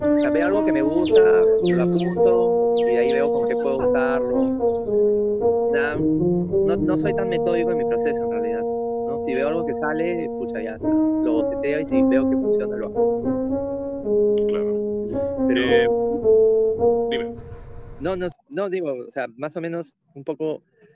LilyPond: \new Staff \with { instrumentName = "tuba" } { \time 4/4 \tempo 4 = 111 d'4 dis'4 a4 f4 | ais2. b4 | c'8 ais8 gis4 ais4 dis8 f8 | g8 dis8 ais2.~ |
ais1 | dis'4 cis'4 c'4 gis4 | ais8 c'8 cis'4 gis2 | cis'8 c'8 ais4 a4 ais4 | }